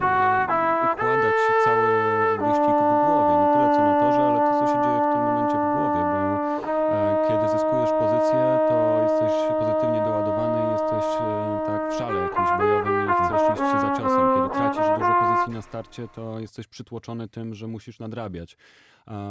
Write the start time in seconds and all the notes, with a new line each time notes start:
0.00 F#4
0.48 E4
0.98 A4
2.39 D4
6.64 D#4
12.07 G4
12.35 F4
12.59 G#4
12.85 G4
13.08 F4
13.31 D#4
13.56 C#4
14.01 C4
14.52 C#4
14.75 D#4
15.00 F4